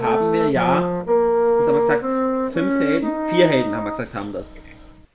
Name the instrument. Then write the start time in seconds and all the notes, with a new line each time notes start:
bassoon
0.00 A3
0.54 F3
1.06 A#3
2.00 C4
2.53 C#4
3.01 D#4